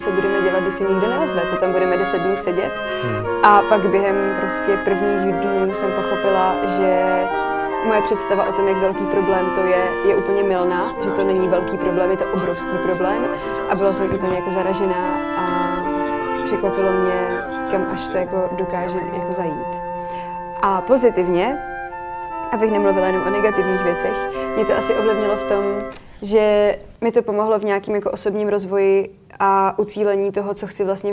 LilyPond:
<<
  \new Staff \with { instrumentName = "flute" } { \time 4/4 \tempo 4 = 74 cis''4. dis''8 f''4 dis''4 | cis''4 dis''4 f''4 dis''4 | f''4 g''8 a''8 ais''4 a''4 | g''1~ |
g''4. a''2~ a''8~ | a''8 g''2 a''4.~ | a''2~ a''8 g''8 a''4~ | a''4 g''4 e''2 | }
  \new Staff \with { instrumentName = "oboe" } { \time 4/4 gis'4 ais'8 c''8 cis''4 c''4 | ais'4 gis'4. ais'8 c''4~ | c''8 ais'4 c''8 cis''8 c''8 d''4~ | d''4 c''2.~ |
c''2~ c''8 e''4 a'8~ | a'8 d''4 c''2~ c''8~ | c''1 | d''2 c''2 | }
  \new Staff \with { instrumentName = "clarinet" } { \time 4/4 f'4 fis'4 gis'4. fis'8 | f'4 dis'4 f'8 g'8 gis'4~ | gis'8 ais'8 g'2 f'4~ | f'4 e'8 d'8 e'8 f'8 g'8 e'8 |
f'8 g'8 e'8 f'4 e'4 f'8~ | f'4. e'4 f'4.~ | f'1~ | f'4 g'2. | }
  \new Staff \with { instrumentName = "bassoon" } { \time 4/4 cis'4 fis4 cis4 gis4 | ais4 c'4 cis'4 c'4 | d'4 dis'4 e'4 d'8 c'8 | ais4 c'8 ais8 a8 d'8 e'8 c'8 |
d'8 e'8 c'8 f'8 e'8 d'8 cis'8 d'8 | c'8 ais4 c'4 f4.~ | f4. f'2 e'8 | d'8 c'8 b4 c'2 | }
>>